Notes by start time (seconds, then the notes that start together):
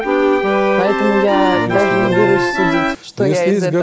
0.00 B3 D4 G4 G5
0.40 G3 G4 B4
0.83 C4 C5 A5
1.26 D4 F4 D5 A#5
1.69 E4 G4 C5 G5
2.11 F4 A5
2.52 C#4 E4 E5
2.72 G5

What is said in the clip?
Поэтому я Но даже не гармония... берусь судить, что если я из есть этого.